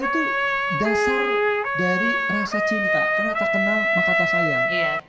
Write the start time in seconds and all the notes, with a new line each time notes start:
0.01 C#5
0.84 G#4
1.64 C#5
2.51 D#5
3.34 E5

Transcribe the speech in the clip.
itu dasar dari rasa cinta. Karena tak kenal maka tak sayang. Iya.